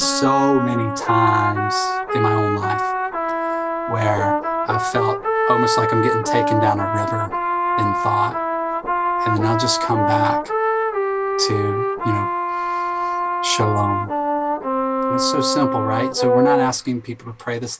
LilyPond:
\new Staff \with { instrumentName = "trombone" } { \time 4/4 \tempo 4 = 115 cis'2 f'4 fis'4 | gis'4 fis'4 e'2 | d'8 e'8 fis'8 g'8 a'2 | d'4 e'4 f'2 |
e'4 f'4 e'4 d'4 | a'4 g'2 f'4~ | f'2. d'4 | c'2. b4 | }